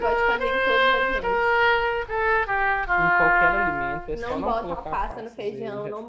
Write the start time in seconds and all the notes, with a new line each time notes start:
0.00 A#4
0.39 C5
1.22 A#4
2.08 A4
2.47 G4
2.87 F4